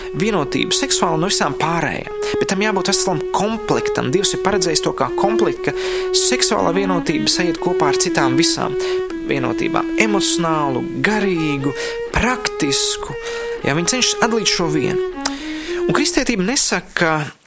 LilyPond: \new Staff \with { instrumentName = "viola" } { \time 4/4 \tempo 4 = 119 fis'1 | gis'4 fis'2 gis'4 | fis'2 f'4 fis'4~ | fis'4 cis'4 dis'8 e'8 fis'4 |
e'4 fis'4 e'2~ | e'2 fis'8 gis'8 ais'4 | gis'2 ais'4 gis'4~ | gis'4 fis'4 cis'8 dis'8 f'4 | }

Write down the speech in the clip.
vienotību seksuāli no visām pārējām, bet tam jābūt veselam komplektam. Dievs ir paredzējis to kā komplektu, ka seksuālā vienotība sajiet kopā ar citām visām vienotībām- emocionālu, garīgu, praktisku. Jā, viņi cenšas atdalīt šo vienu. Un kristietība nesaka, ka